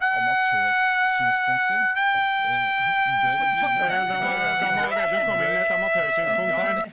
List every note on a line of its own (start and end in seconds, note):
0.00 1.95 F#5
1.95 3.89 G5
3.89 4.87 F#5
4.90 6.85 E5